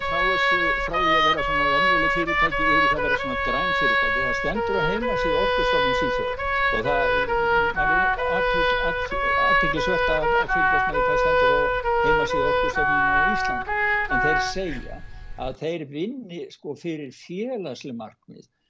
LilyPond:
\new Staff \with { instrumentName = "oboe" } { \time 4/4 \tempo 4 = 132 cis''2 dis''4 cis''4~ | cis''4 d''8 cis''4 b'8 cis''4~ | cis''2 ais'4 b'4~ | b'2 cis''4 b'4 |
ais'4 fis'4 b'2 | cis''4. b'4 ais'8 fis'4 | b'2 ais'4 b'4 | fis'2 gis'4 fis'4 | }